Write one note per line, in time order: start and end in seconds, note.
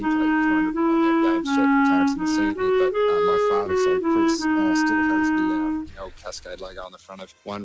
0.00 0.72 D#4
0.72 1.42 E4
1.42 2.15 C#4
2.15 2.52 D#4
2.55 2.91 F#4
2.91 3.64 G#4
3.65 4.00 F#4
4.00 4.36 E4
4.37 5.84 D#4